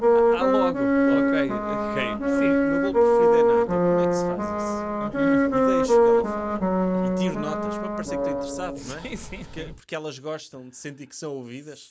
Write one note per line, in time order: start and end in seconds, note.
0.00 0.37 A#3
0.38 0.72 C4
0.72 1.45 C#4
1.48 2.19 G#3
2.19 2.92 C#4
2.93 3.66 A#3
3.67 4.36 F3
4.36 5.10 G#3
5.13 5.49 C#4
5.50 5.87 C4
5.87 6.22 A#3
6.22 6.59 G#3
6.59 7.32 F#3
7.32 8.05 G#3
8.05 8.78 C#3